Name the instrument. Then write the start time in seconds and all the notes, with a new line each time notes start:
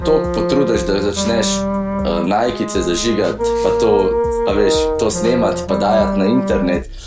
bassoon
0.00 F3
1.15 G3
2.28 G#3
3.37 A#3
4.52 D#3
5.13 F3
5.67 G3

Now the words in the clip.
toliko potrudiš, da začneš uh, najkice zažigati, pa to, veš, to snemati, pa dajati na internet,